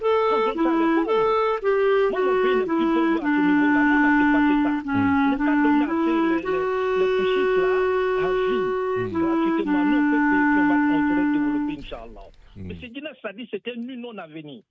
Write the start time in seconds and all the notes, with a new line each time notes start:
0.00 A4
0.54 E4
1.05 A4
1.62 G4
2.12 F#4
2.65 E4
3.21 D4
4.84 C#4
5.37 D4
5.86 E4
6.42 F#4
9.10 E4
9.63 D4